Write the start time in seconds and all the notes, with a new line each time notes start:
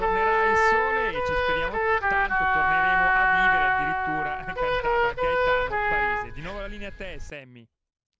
0.00 A4
1.13 B4
1.72 A4
2.01 G4
2.28 F#4
4.56 B4
4.83 A#4
5.17 B4
5.70 G#4